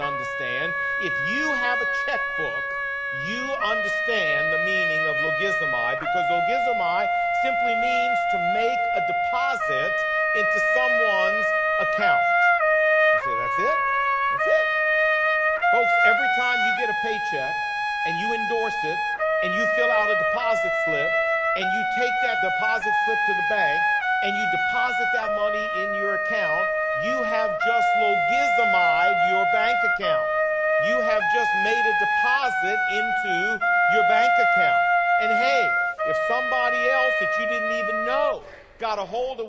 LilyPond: \new Staff \with { instrumentName = "trumpet" } { \time 4/4 \tempo 4 = 50 cis''2. dis''4~ | dis''4 f''2. | dis''2 f''8 dis''8 cis''4 | dis''4 f''8 fis''8 gis''2 |
dis''4 e''4 fis''4 gis''4 | fis''4 dis''2 f''4~ | f''4 dis''4 gis''4 fis''4 | f''2 dis''2 | }